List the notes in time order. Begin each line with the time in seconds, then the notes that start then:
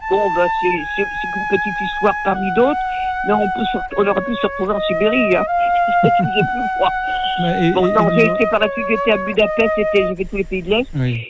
0.00 A5
0.77 G#5
2.33 F#5
3.89 C#5
4.69 D#5
5.47 F5
6.22 F#5
7.78 D#5
8.58 C#5
9.38 D#5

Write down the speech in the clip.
Bon, bah, c'est qu'une petite histoire parmi d'autres, mais on peut, se- on aurait pu se retrouver en Sibérie. Hein. Il faisait plus froid. Et- Bon, non, j'ai été par la suite, j'étais à Budapest, j'étais- j'ai fait tous les pays de l'Est. oui.